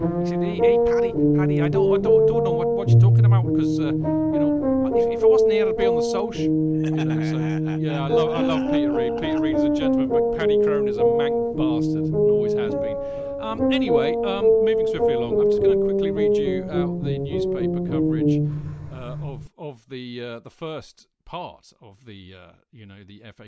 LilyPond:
\new Staff \with { instrumentName = "tuba" } { \time 4/4 \tempo 4 = 104 f4 ais4 d4 g8 a8 | ais4 ais,4 dis4 dis'8 d'8 | c'8 ais8 a4 ais4 dis4~ | dis2 ais8 c'8 d'8 ais8 |
dis'8 d'8 c'8 ais8 gis4 ais4 | dis4 gis4 cis'4. c'8 | ais4 a4 ais8 gis8 g4 | gis8 fis8 f8 cis8 fis8 f8 dis8 d8 | }